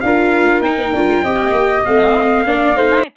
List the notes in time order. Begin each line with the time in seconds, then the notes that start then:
0.00 D4 F4 A#4 F5
0.60 D#4 G5
0.92 D4 F4
1.22 C4 G4 D#5
1.51 A#3
1.84 A3 C4 F5
2.45 A#3 D4 D5
2.74 A3 D#4 C5